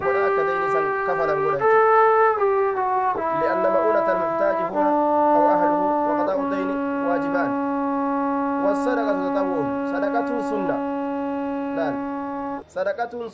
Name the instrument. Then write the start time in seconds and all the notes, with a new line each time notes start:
trombone
0.00 G4
1.59 A4
2.37 G4
2.76 F#4
3.17 E4
4.73 D4
6.31 C#4